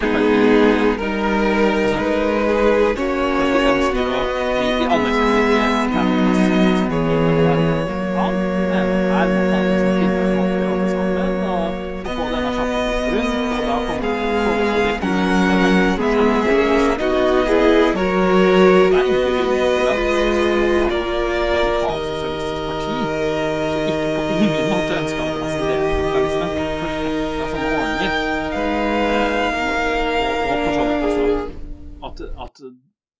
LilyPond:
<<
  \new Staff \with { instrumentName = "violin" } { \time 4/4 \tempo 4 = 61 gis'4 ais'4 b'4 cis''4 | dis''4 e''4 dis''4 cis''4~ | cis''1~ | cis''16 dis''2 f''4 fis''8.~ |
fis''16 e''4 dis''4 cis''4 dis''8.~ | dis''4~ dis''16 d''4 dis''4.~ dis''16~ | dis''1 | g''4 f''2. | }
  \new Staff \with { instrumentName = "violin" } { \time 4/4 dis'4 ais'4. gis'8 fis'4~ | fis'4 gis'4 dis'4 gis'4 | fis'1~ | fis'2~ fis'16 gis'4 ais'8.~ |
ais'16 gis'4 fis'8 gis'8 ais'4 b'8.~ | b'4~ b'16 ais'2~ ais'8.~ | ais'2 g'4 ais'4~ | ais'4 b'4 ais'4. gis'8 | }
  \new Staff \with { instrumentName = "viola" } { \time 4/4 b4 dis'2 cis'4 | b1 | ais1~ | ais16 b2. cis'8.~ |
cis'16 b8 cis'8 dis'8 e'8 fis'4.~ fis'16~ | fis'16 f'2 g'4.~ g'16~ | g'2. dis'4~ | dis'2. d'4 | }
  \new Staff \with { instrumentName = "cello" } { \time 4/4 gis4 g4 gis4 ais4 | b4 gis4 fis4 e4 | fis1~ | fis16 b4 ais4 gis4 fis8.~ |
fis16 gis8 ais8 b4 fis4 b8.~ | b16 gis4 ais4 dis4.~ dis16~ | dis1~ | dis4 gis4 ais2 | }
>>